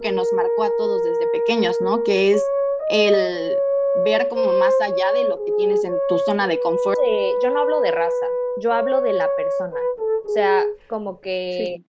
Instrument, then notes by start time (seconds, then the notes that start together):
horn
0.00 A#4
2.30 C#5
2.79 D#5
3.32 C#5
4.33 C5
4.84 C#5
5.35 G#4
5.85 C#5
6.39 B4
8.67 C#5
9.71 B4
9.97 A4
10.24 G#4